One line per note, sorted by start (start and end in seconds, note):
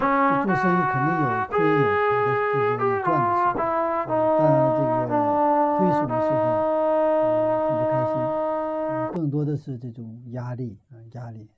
0.00 0.48 C#4
0.48 1.49 F#4
1.51 2.78 G#4
2.78 3.04 G4
3.04 3.55 F4
3.57 4.08 E4
4.08 5.08 D#4
5.08 6.08 D4
6.08 9.13 D#4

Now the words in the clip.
这做生意肯定有亏有赔的，这个有赚的时候。嗯，当然了，这个亏损的时候，嗯，很不开心。嗯，更多的是这种压力啊，压力。